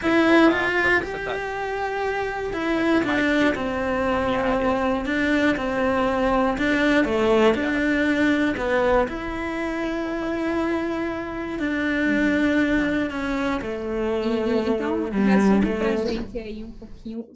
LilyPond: \new Staff \with { instrumentName = "cello" } { \time 4/4 \tempo 4 = 119 e'4 f'4 g'2~ | g'4 e'4 d'4 c'4~ | c'2 d'4 c'4~ | c'4 d'4 a4 d'4~ |
d'4 b4 e'2~ | e'2. d'4~ | d'2 cis'4 a4~ | a2 g4 a4 | }